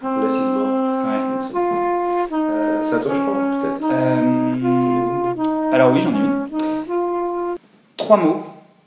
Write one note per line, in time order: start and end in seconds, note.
0.01 1.51 C4
1.51 2.27 F4
2.28 3.04 D#4
3.04 3.79 C#4
3.79 4.55 D#4
4.59 5.34 F4
5.34 6.09 D#4
6.09 6.47 C#4
6.49 6.85 D#4
6.85 7.57 F4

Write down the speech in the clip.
Less is more, Ouais. il me semble. Euh, c'est à toi, je crois, peut-être Euh, alors oui, j'en ai une. Trois mots